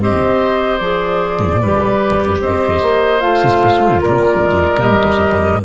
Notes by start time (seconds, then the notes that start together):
0.00 C4 G4 C5 D#5
0.77 F3 G#4 D5
1.61 G3 G4 B4
2.40 C4 C5 D#5
2.82 A#3
3.20 A3 F4 F5
4.00 A#3 A#4 D5
4.43 G#3
4.79 G3 G4 D#5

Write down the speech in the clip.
mío. De nuevo, por dos veces, se espesó el rojo y el canto se apoderó